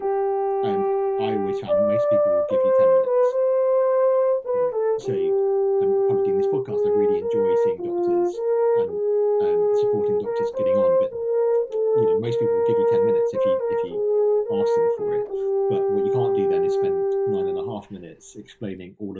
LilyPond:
\new Staff \with { instrumentName = "horn" } { \time 4/4 \tempo 4 = 108 g'2. d''4~ | d''8 c''4 b'8 c''2 | b'8 a'8 g'2. | gis'4 ais'4 f'4 ais'4 |
gis'2~ gis'8 ais'8 c''4 | ais'4 a'4 ais'2 | c''8 ais'8 gis'4 ais'4 gis'8 g'8~ | g'1 | }